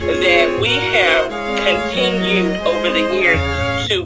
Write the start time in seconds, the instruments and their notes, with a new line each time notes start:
0.00 cello C#4, viola F4, violin G#4 C#5
0.33 cello C4
0.63 cello A#3, viola F#4, violin A#4 F#5
1.00 violin C5
1.28 cello G#3, viola G#4, violin C#5 F5
1.92 cello F#3, viola A#4, violin D#5
2.57 cello G#3, viola G#4, violin C5
3.21 cello C#3, violin C#5 F5
3.55 cello C#4